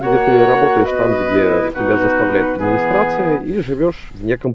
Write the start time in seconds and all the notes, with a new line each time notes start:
0.00 A#3 F#4 C#5 F#5
0.84 B3 B4 D#5
1.30 E4
1.73 B2 D#4 F#4 B4
2.57 E3 B3 G#4